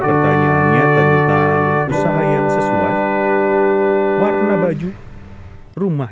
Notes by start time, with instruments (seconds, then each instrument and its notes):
0.00 tuba D3, trombone F#4, horn A4, trumpet D5
1.90 tuba G3, trombone D4, horn G4, trumpet B4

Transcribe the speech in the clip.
pertanyaannya tentang usaha yang sesuai, warna baju, rumah